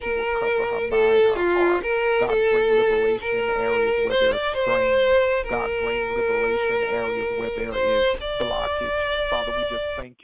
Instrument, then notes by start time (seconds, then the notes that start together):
violin
0.00 A#4
0.90 A4
1.36 F4
1.82 A#4
2.28 A4
3.21 A#4
4.09 C5
4.32 D5
4.54 C5
5.43 A#4
7.71 C5
8.20 D5